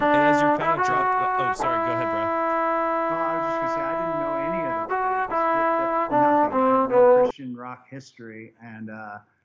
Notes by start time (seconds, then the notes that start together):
0.00 D4
0.60 E4
0.77 F#4
1.62 E4
4.89 F#4
5.30 E4
6.10 D4
6.51 C4
6.89 B3